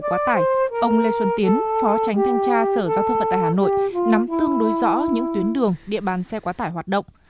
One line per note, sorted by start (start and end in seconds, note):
0.00 0.33 D5
0.33 0.69 C5
0.69 1.40 A#4
1.41 2.11 A4
2.11 2.83 G4
2.83 3.55 A4
3.56 3.90 G4
3.90 4.25 F4
4.25 5.68 E4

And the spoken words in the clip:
quá tải, ông Lê Xuân Tiến, Phó Tránh Thanh tra Sở Giao thông Vận tải Hà Nội, nắm tương đối rõ những tuyến đường, địa bàn xe quá tải hoạt động,